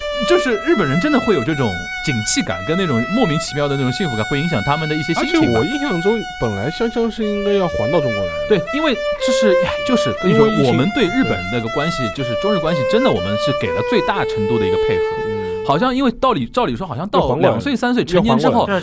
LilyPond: \new Staff \with { instrumentName = "violin" } { \time 4/4 \tempo 4 = 121 d''4 e''2 fis''4~ | fis''4 e''2 fis''4~ | fis''1~ | fis''2~ fis''8 d''4.~ |
d''4. e''8 d''8 c''4 d''8~ | d''8 e''4 f''2 e''8~ | e''8 d''4 c''4 d''4 b'8~ | b'8 a'2.~ a'8 | }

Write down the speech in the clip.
就是日本人真的会有这种景气感跟那种莫名其妙的那种幸福感，会影响他们的一些心情而且我。印象中，本来香香是应该要还到中国来的。对，因为就是呀，就是跟你说我们对日本那个关系，就是中日关系，真的我们是给了最大程度的一个配合。嗯，好像因为道理照理说，好像到两岁三岁成年之后